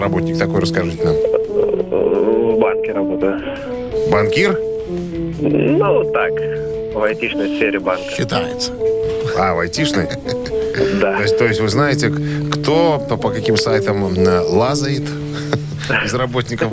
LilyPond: \new Staff \with { instrumentName = "tuba" } { \time 4/4 \tempo 4 = 123 e2 a4 gis8 fis8 | gis4 a4 d'4 cis'8 b8 | a2 f8 e8 d4 | a2. d'4 |
cis'4 b4 a2 | d'8 cis'8 b8 a8 g4 a4 | d2 d'8 cis'8 b8 a8 | g4 a4 d2 | }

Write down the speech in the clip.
работник такой, расскажите нам. В банке работаю. Банкир? Ну, так, в айтишной сфере банка. Считается. А, в айтишной? Да. То есть, то есть вы знаете, кто по, по каким сайтам лазает из работников